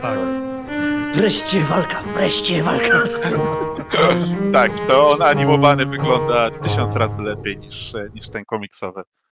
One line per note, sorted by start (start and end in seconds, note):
0.00 0.67 C4
0.68 1.34 D4
1.36 2.03 D#4
2.04 2.65 G#3
2.65 3.32 A#3
3.34 4.00 D#3
4.00 4.34 F3
4.34 4.67 G3
4.67 5.33 G#3
5.33 6.00 C#3
6.01 6.64 D#3
6.64 7.31 G#2